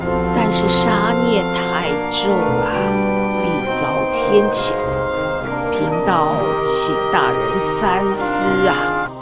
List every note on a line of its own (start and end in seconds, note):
0.00 1.82 F3
0.00 1.83 C4
0.00 1.81 A4
0.00 2.73 F5
1.81 2.28 A#3
1.81 3.66 D4
1.81 2.72 A#4
2.28 2.73 A3
2.73 3.65 G3
2.73 3.63 B4
2.73 4.55 G5
3.63 4.11 C4
3.63 5.47 D#4
3.63 5.44 C5
4.11 4.54 A#3
4.54 5.45 G#3
4.54 5.91 F5
5.44 6.33 A#3
5.44 6.37 D4
5.44 8.60 A#4
5.91 8.18 D#5
6.33 7.24 D#3
6.33 8.18 G4
7.29 8.18 D#4
8.18 9.08 D4
8.18 9.08 F4
8.18 9.08 F5
8.60 9.06 G#4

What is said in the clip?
但是杀孽太重了，必遭天谴。”贫道请大人三思啊，